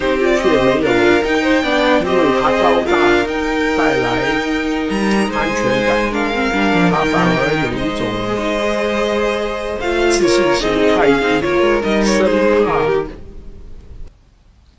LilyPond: <<
  \new Staff \with { instrumentName = "violin" } { \time 4/4 \tempo 4 = 147 c''8 d''8 dis''4 f''4 g''4~ | g''4 dis''2 f''4 | g''1 | ais''4 gis''2 f''4~ |
f''4 g''2 dis''4~ | dis''1 | f''4 cis''4 dis''4 f''4 | cis''4 dis''8 cis''8 c''4 ais'4 | }
  \new Staff \with { instrumentName = "violin" } { \time 4/4 g'4 c''4 ais'4. c''8 | d''4 c''2 ais'4~ | ais'1~ | ais'4 c''2 ais'4~ |
ais'2. c''4~ | c''1~ | c''4 ais'4 gis'2 | ais'2 gis'4. g'8 | }
  \new Staff \with { instrumentName = "viola" } { \time 4/4 dis'8 f'8 g'4 f'4 dis'4 | d'4 g'4 gis'4 f'4 | dis'1~ | dis'2. d'8 c'8 |
d'4 dis'2.~ | dis'16 gis'16 dis'8 gis'2. | f'2 dis'4 cis'8 dis'8 | f'4 dis'2. | }
  \new Staff \with { instrumentName = "cello" } { \time 4/4 c'2 d'4 dis'4 | b4 c'2 d'4 | dis'1 | g4 gis2. |
g8 f8 dis8 f8 dis4 gis4~ | gis1 | a4 ais4 c'4 cis'8 c'8 | ais8 gis8 g4 gis4 dis4 | }
>>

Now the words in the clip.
却没有因为他高大带来安全感，他反而有一种自信心太低，生怕